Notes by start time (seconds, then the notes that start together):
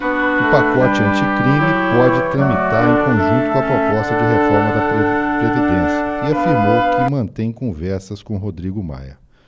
0.00 B3 D4 F#4 B4
0.41 A3
0.77 G3 G4
1.55 F#3 E4 C#5
1.98 E3
2.36 F#3 A3 F#4 D5
2.77 D3 D4
3.15 A3 A4 E5
3.57 C#4
3.93 D3 D4 F#5
5.54 D4
6.30 B3 B4 F5